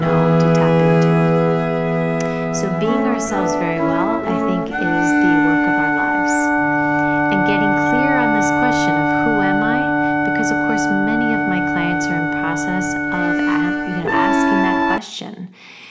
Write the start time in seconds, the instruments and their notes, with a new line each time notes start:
0.00 double bass E3, saxophone B3, violin G#4, trumpet E5
2.80 double bass A3, saxophone C#4, violin A4
3.28 double bass B3, saxophone D4
3.74 double bass C#4, saxophone E4
4.21 double bass A3, saxophone C#4
4.69 saxophone D4, double bass D4, trumpet F#5
6.56 double bass D3
13.11 double bass D4
14.06 double bass C#4, saxophone E4, trumpet A5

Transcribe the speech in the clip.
know to tap into. So, being ourselves very well, I think, is the work of our lives. And getting clear on this question of who am I, because of course many of my clients are in process of you know asking that question.